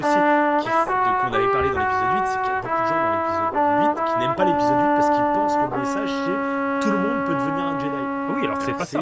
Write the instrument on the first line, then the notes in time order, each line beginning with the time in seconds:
trombone
0.02 D4
0.65 E4
0.87 F#4
1.33 G4
1.75 F#4
2.64 E4
3.54 D4
3.95 E4
4.38 D4
5.74 C#4